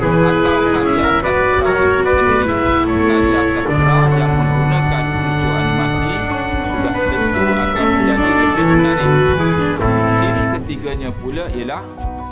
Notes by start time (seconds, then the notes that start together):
0.00 E3 E4 G#4 B4
0.42 E4
0.62 D#4
0.81 C#4 E5
1.01 A#4
1.22 B3 F#4 B4 D5
1.64 F#3 A#4 C#5
2.04 B3 B4 D5
2.25 A3
2.44 G#3 E4 E5
2.84 A3 A4 C#5
3.68 D3 D4 D5
4.10 F#5
6.11 D4
6.73 C#4
6.93 B3 B4
7.16 A3
7.33 G3 E5
7.74 A3 C#4 A4
7.96 G3
8.16 F#3 D4 D5
8.56 E3 E4 C#5
8.77 B4
8.98 D3 F#4
9.36 E3 E4 G#4
9.58 D4
9.79 A2 C4 E4 A4